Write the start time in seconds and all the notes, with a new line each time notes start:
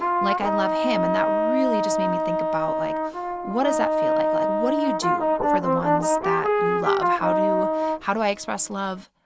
0.00 F4
0.43 D#4
3.13 F4
3.62 D#4
5.02 F4
5.19 D#4
5.42 D4
5.62 C4
5.83 D4
6.01 D#4
6.23 G4
6.43 G#4
6.83 G4
7.01 F4
7.20 D#4